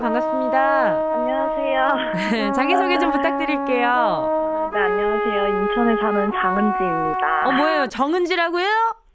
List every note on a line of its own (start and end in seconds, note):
0.00 2.36 D#4
2.36 3.94 C#4
3.94 4.72 D#4
4.72 6.29 G#4
6.31 7.89 F#4